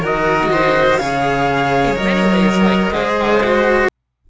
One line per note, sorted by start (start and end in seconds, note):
0.00 0.98 D#3
0.00 0.99 F#4
0.00 0.48 A#4
0.00 0.97 D#5
0.51 0.99 C5
0.97 1.96 C#3
0.97 1.95 G#4
0.97 2.93 C#5
0.97 1.93 F5
1.95 2.90 F#3
1.95 2.92 A#4
1.95 3.89 D#5
2.90 3.87 G#3
2.90 3.42 G#4
2.90 3.89 C5
3.43 3.89 F#4